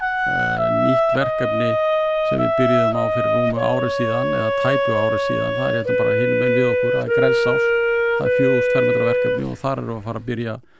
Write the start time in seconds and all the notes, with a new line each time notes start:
0.00 F#5
0.57 E5
1.19 D#5
2.37 E5
2.93 D#5
3.56 C#5
5.85 B4
7.06 A#4
8.22 B4